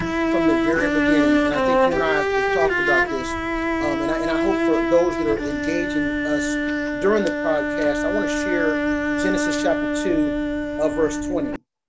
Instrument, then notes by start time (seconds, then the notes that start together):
cello
0.00 E4
0.79 D4
1.54 C4
1.92 G4
2.68 F4
3.06 E4
5.38 D4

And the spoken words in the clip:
from the very beginning, and I think you and I have talked about this, um, and, I, and I hope for those that are engaging us during the podcast, I want to share Genesis chapter 2, uh, verse 20.